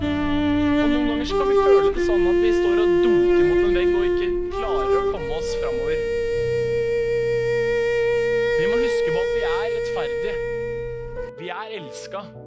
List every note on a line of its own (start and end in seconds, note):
0.00 1.29 D4
1.29 1.94 G4
1.95 4.51 F4
4.51 5.16 G4
5.16 11.29 A#4